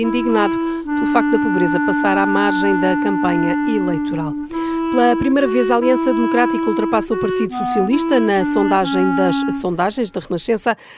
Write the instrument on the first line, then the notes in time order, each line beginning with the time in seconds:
clarinet
0.00 E4
0.83 D4
4.49 E4
5.35 F#4
5.77 E4
7.08 F#4
7.47 B3
7.88 E4
8.35 D4
8.78 C#4